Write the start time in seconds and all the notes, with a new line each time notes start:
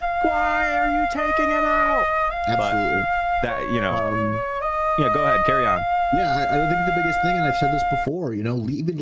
0.01 F5
1.16 D#5
2.30 F5
3.47 C#5
4.61 D#5
5.76 F5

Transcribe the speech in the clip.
Why are you taking him out? absolutely. that you know. Um, yeah, go ahead, carry on. Yeah, I, I, think the biggest thing, and I've said this before, you know, even